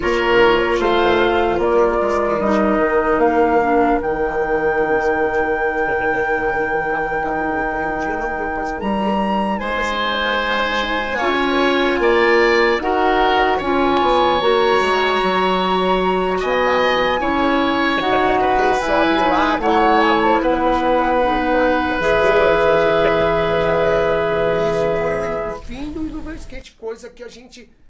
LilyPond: <<
  \new Staff \with { instrumentName = "flute" } { \time 4/4 \tempo 4 = 75 cis''4 f''4 d''4 dis''4 | f''4 g''2.~ | g''2. ais''4 | gis''1 |
fis''4 gis''4 ais''2~ | ais''8 gis''2 fis''4 gis''8~ | gis''8 fis''8 gis''16 a''16 fis''2 e''8~ | e''1 | }
  \new Staff \with { instrumentName = "oboe" } { \time 4/4 ais'4 c''4 ais'2~ | ais'1~ | ais'1 | c''2 cis''4 d''4 |
ais'4 cis''2.~ | cis''8 dis''4 cis''4. b'4~ | b'8 cis''4 b'2~ b'8~ | b'1 | }
  \new Staff \with { instrumentName = "clarinet" } { \time 4/4 f'2. dis'4~ | dis'8 d'8 dis'2.~ | dis'1~ | dis'2 f'2 |
fis'4 f'4 fis'2~ | fis'4. e'4 fis'4 e'8 | dis'8 e'2 dis'4 gis'8~ | gis'1 | }
  \new Staff \with { instrumentName = "bassoon" } { \time 4/4 ais4 a4 ais8 gis8 g8 dis8 | ais4 dis2.~ | dis4 dis'2 g4 | gis2 cis'4 ais4 |
dis'4 cis'8 b8 ais8 gis8 fis4~ | fis8 b4 cis'4 dis'4 e'8~ | e'8 a4 b2 e8~ | e1 | }
>>